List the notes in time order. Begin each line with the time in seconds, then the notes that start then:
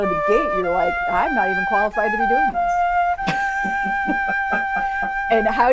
0.01 D5
0.63 F5
1.25 G5
1.92 G#5
2.19 G5
2.53 F5
3.16 G5